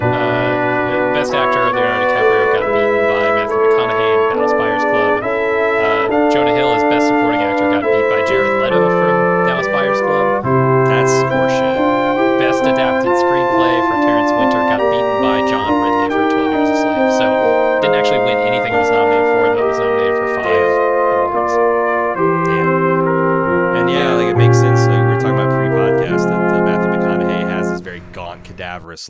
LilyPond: <<
  \new Staff \with { instrumentName = "trumpet" } { \time 4/4 \tempo 4 = 69 b'4. cis''8 d''4 e''4 | cis''4 d''4 e''4 f''4~ | f''4 e''4 d''2 | c''4 g''2 a''4~ |
a''4 ais''4. g''4.~ | g''8 f''2 dis''4.~ | dis''8 d''4 c''4 ais'4 gis'8 | g'2 f'2 | }
  \new Staff \with { instrumentName = "horn" } { \time 4/4 fis'2 b'2 | a'4. gis'8 a'2~ | a'8 b'8 c''2 b'4 | g'4 c''2. |
d''2 ais'4. c''8~ | c''4. ais'2 c''8~ | c''8 ais'4 g'4. f'4~ | f'4 e'4 c'2 | }
  \new Staff \with { instrumentName = "trombone" } { \time 4/4 d'4. e'8 fis'4 e'4~ | e'4 d'4 e'4 d'4~ | d'4 e'4 a'4 g'8 f'8 | e'4. f'8 g'8 e'8 f'4~ |
f'4 g'4 f'8 g'8 dis'4~ | dis'4. d'4 g'4 f'8~ | f'4. g'8 c'2 | cis'4 c'8 ais8 gis2 | }
  \new Staff \with { instrumentName = "tuba" } { \time 4/4 b,4 b4. a8 gis4 | a4 b4 cis'4 d'4~ | d'4 a8 g8 f4 g4 | c4 c'8 d'8 e'8 c'8 f'8 e'8 |
d'8 c'8 ais8 c'8 d'8 dis'8 d'8 c'8 | ais8 gis4 ais2 a8~ | a8 ais4 e4. f4 | ais,4 c4 f2 | }
>>